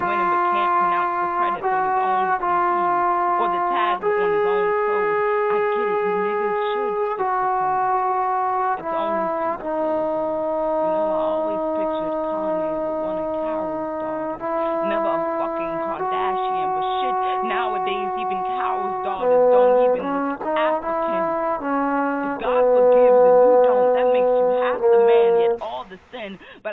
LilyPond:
\new Staff \with { instrumentName = "trombone" } { \time 4/4 \tempo 4 = 75 f'2 fis'4 f'4~ | f'4 gis'2.~ | gis'4 fis'2 e'4 | dis'1~ |
dis'2 e'2 | fis'1 | b4 cis'8 dis'8 e'4 cis'4 | b2. ais4 | }